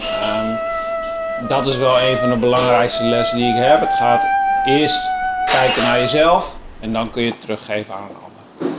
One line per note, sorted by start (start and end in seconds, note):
0.00 1.42 E5
1.42 1.66 D#5
1.69 1.89 C#5
1.89 2.37 D#5
2.40 2.88 B4
2.90 3.38 E5
3.39 3.83 F#5
3.83 4.79 G5
4.79 5.75 F#5
5.77 6.25 E5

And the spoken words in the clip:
ehm, dat is wel een van de belangrijkste lessen die ik heb. Het gaat eerst kijken naar jezelf en dan kun je het teruggeven aan een ander.